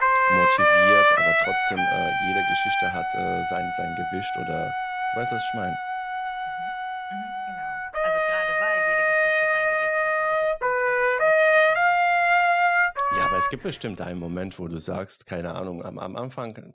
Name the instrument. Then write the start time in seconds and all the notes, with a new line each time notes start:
trumpet
0.00 C5
0.57 D5
1.16 E5
1.44 F#5
1.76 G5
2.92 F#5
7.93 D#5
10.61 B4
11.19 D#5
11.75 F5
12.95 C#5